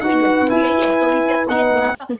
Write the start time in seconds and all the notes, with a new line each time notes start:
0.00 D#4 F#4 B4 F#5
0.48 E4 G#5
1.48 B3 D#4 F#5